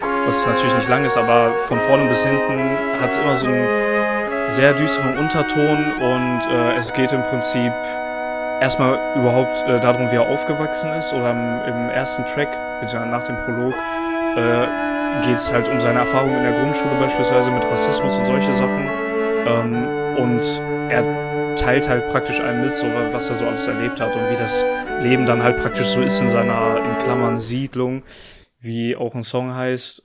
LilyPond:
<<
  \new Staff \with { instrumentName = "trumpet" } { \time 4/4 \tempo 4 = 70 cis''2 dis''4 e''4 | dis''4 e''4 fis''4 gis''4 | fis''1~ | fis''1 |
gis''2 e''4 fis''4~ | fis''4 e''2 fis''4~ | fis''1 | g''4 fis''4 e''2 | }
  \new Staff \with { instrumentName = "horn" } { \time 4/4 gis'4 ais'4 gis'4. ais'8 | c''4 cis''4 b'2~ | b'1~ | b'1~ |
b'2 a'2 | b'2 a'2~ | a'1 | b'4 fis'4 b'4 a'8 g'8 | }
  \new Staff \with { instrumentName = "trombone" } { \time 4/4 f'4 fis'4 dis'4 e'8 fis'8 | gis'2 fis'4 e'4 | dis'1~ | dis'1 |
e'2. d'4~ | d'2 cis'4 d'4~ | d'1~ | d'2. cis'4 | }
  \new Staff \with { instrumentName = "cello" } { \time 4/4 cis'8 c'8 ais4 c'4 cis'4 | gis4 cis'4 dis'4 e'4 | b1~ | b1 |
e'4 d'4 cis'4 d'8 cis'8 | b8 a8 g4 a4 d4~ | d2 d'4 cis'4 | b4 a4 g4 a4 | }
>>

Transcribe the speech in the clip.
was natürlich nicht lang ist, aber von vorne bis hinten hat es immer so einen sehr düsteren Unterton und äh, es geht im Prinzip erstmal überhaupt äh, darum, wie er aufgewachsen ist oder im, im ersten Track, beziehungsweise nach dem Prolog, äh, geht es halt um seine Erfahrungen in der Grundschule beispielsweise mit Rassismus und solche Sachen. Ähm, und er teilt halt praktisch einem mit, so wa- was er so alles erlebt hat und wie das Leben dann halt praktisch so ist in seiner, in Klammern, Siedlung, wie auch ein Song heißt.